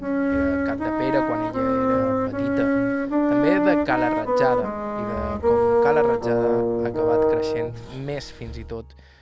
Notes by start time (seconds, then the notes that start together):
0.00 C#4
0.79 D#4
1.53 C4
2.31 C#4
3.09 D4
3.87 D#4
4.24 B3
4.62 G#3
5.42 A#3
6.20 A#2
6.93 D#3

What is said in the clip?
era Cat de Pere quan ella era petita, també de Cala Ratjada i de com Cala Ratjada ha acabat creixent més fins i tot